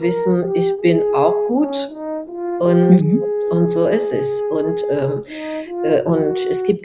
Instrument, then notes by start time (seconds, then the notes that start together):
horn
0.00 A#4
0.40 G4
0.77 G#4
1.52 C#4
1.88 D#4
2.27 F4
2.63 G4
3.00 G#4
5.27 D#4
5.66 F4
6.00 F#4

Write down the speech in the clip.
wissen, ich bin auch gut und, mhm. und so ist es. Und, ähm, äh, und es gibt